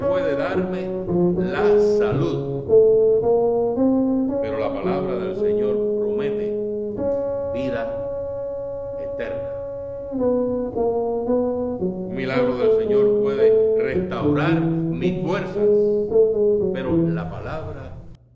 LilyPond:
\new Staff \with { instrumentName = "tuba" } { \time 4/4 \tempo 4 = 112 cis'4 fis4 f8 fis8 gis4 | cis4 a4 ais4 c'4 | cis'4 fis4 gis2~ | gis4 cis'2.~ |
cis'2. b4 | ais4 b4 fis4 b8 a8 | gis4 a4 fis8 d8 e4 | fis4 gis4 a8 gis8 fis8 e8 | }